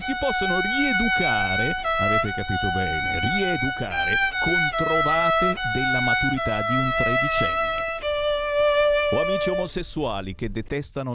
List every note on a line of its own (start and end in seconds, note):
0.00 1.83 F#5
1.83 2.24 E5
2.24 3.89 F#5
3.91 4.32 G5
4.32 4.72 F#5
4.72 5.54 E5
5.56 6.36 F#5
6.36 8.01 E5
8.02 9.66 D5